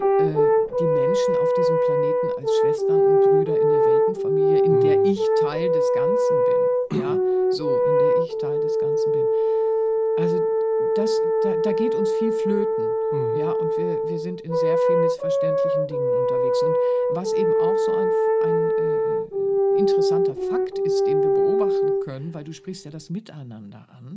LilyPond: \new Staff \with { instrumentName = "horn" } { \time 4/4 \tempo 4 = 87 g'8 a'8 b'2~ b'8 a'8 | g'4 a'4 g'4. a'8 | b'2 fis'4 b'4 | a'1~ |
a'1~ | a'4 b'4 cis''4 b'4~ | b'4 a'2. | g'4. fis'8 g'2 | }